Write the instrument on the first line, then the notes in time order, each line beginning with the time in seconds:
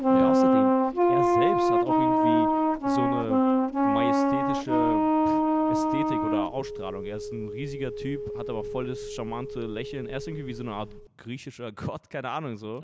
saxophone
0.00 C4
0.93 F4
1.84 D#4
2.77 C#4
3.25 C4
3.70 C#4
4.64 D#4
6.47 G#4